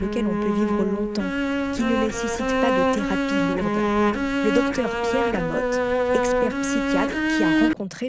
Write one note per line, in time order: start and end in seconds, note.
0.01 1.19 G#3
1.19 1.78 C#4
1.80 2.10 C4
2.10 2.39 A#3
2.39 2.98 C4
2.98 3.57 C#4
3.60 4.14 G#3
4.14 4.73 C#4
4.74 5.34 A#3
5.36 6.50 B3
6.50 7.10 C#4
7.13 7.72 D#4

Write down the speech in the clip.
lequel on peut vivre longtemps qui ne nécessite pas de thérapie lourde. Le docteur Pierre Lamotte, expert psychiatre qui a rencontré